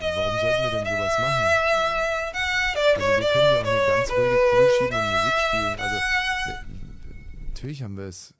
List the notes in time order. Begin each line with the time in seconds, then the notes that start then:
0.00 D#5
0.84 E5
2.33 F#5
2.75 D5
2.99 C#5
3.20 D5
3.64 C#5
4.08 B4
4.91 E5
5.78 F#5